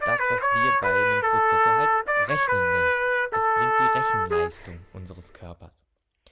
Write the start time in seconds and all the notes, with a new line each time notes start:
0.00 D5
0.19 B4
0.41 C#5
0.82 B4
1.22 A4
2.07 D5
2.28 C#5
2.47 B4
3.32 A4
4.30 G#4